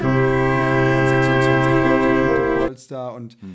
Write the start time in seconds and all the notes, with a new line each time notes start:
0.00 C3 E4 G4 C5
1.83 C4
2.28 A#3